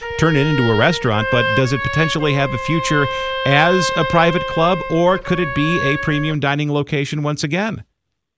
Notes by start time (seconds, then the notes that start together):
0.01 A#4
1.12 C5
1.63 C#5
2.18 C5
5.23 C#5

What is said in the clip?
turn it into a restaurant, but does it potentially have a future as a private club, or could it be a premium dining location once again?